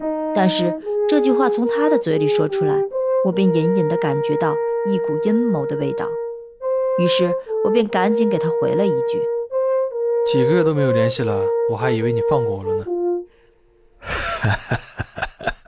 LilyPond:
\new Staff \with { instrumentName = "horn" } { \time 4/4 \tempo 4 = 145 dis'2 gis'2 | ais'4 gis'4 g'4 c''4 | ais'1~ | ais'1 |
c''2 a'4 ais'4~ | ais'2. c''4 | ais'2 c''4 ais'4~ | ais'8 a'8 ais'4. a'8 f'4 | }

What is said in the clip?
但是这句话从他的嘴里说出来，我便隐隐的感觉到一股阴谋的味道。于是我便赶紧给他回了一句：“几个月都没有联系了，我还以为你放过我了呢。